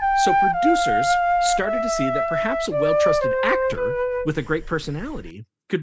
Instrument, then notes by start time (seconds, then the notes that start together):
flute
0.00 G5
0.53 F5
1.61 E5
2.70 D5
3.20 C5
3.75 B4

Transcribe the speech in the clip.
So producers started to see that perhaps a well-trusted actor with a great personality could